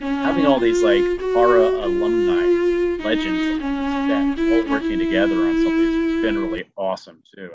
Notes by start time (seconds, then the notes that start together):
0.00 C#4
0.58 F4
1.20 F#4
1.83 F4
2.99 D#4
3.60 C#4
4.37 E4
4.66 C#4
4.80 E4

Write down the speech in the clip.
having all these like horror alumni legends on the set all working together on something has been really awesome too.